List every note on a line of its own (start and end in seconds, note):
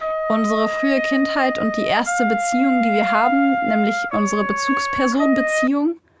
0.00 2.05 D#5
2.05 4.11 F5
4.11 5.14 C#5
5.18 5.68 D#5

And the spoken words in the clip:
unsere frühe Kindheit und die erste Beziehung, die wir haben, nämlich unsere Bezugsperson-Beziehung,